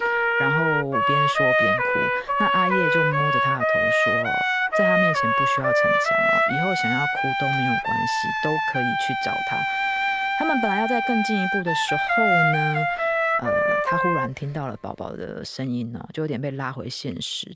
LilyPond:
\new Staff \with { instrumentName = "trumpet" } { \time 4/4 \tempo 4 = 134 ais'2 cis''4 dis''4 | b'4 cis''4 b'4 cis''4 | dis''4. fis''4 dis''4 cis''8~ | cis''8 d''4 e''4 fis''4. |
g''4. a''2 g''8~ | g''1~ | g''2 a''8 g''8 f''4 | g''8 f''8 e''4 d''4 c''4 | }